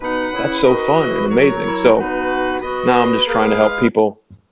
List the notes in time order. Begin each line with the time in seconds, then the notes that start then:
0.00 B2 D#4 B4 F#5
0.32 C#3 E4
0.62 D#3 F#4 D#5
0.99 E3
1.29 F#3 A#4 C#5
1.62 E4
1.95 B2 D#4 F#4 B4
2.60 B3 F#4 B4 D#5
3.24 A#3 G#4 F5
3.58 G#3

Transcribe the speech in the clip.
that's so fun and amazing. So now I'm just trying to help people